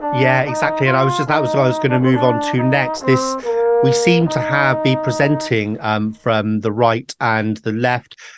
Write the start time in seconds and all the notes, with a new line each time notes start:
0.00 D4
0.46 D#4
0.86 F4
1.27 D#4
1.88 D4
2.02 C4
2.15 D4
2.57 D#4
3.00 C4
3.43 A#3
4.26 D#4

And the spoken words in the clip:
Yeah, exactly. And I was just that was what I was going to move on to next. This we seem to have be presenting um, from the right and the left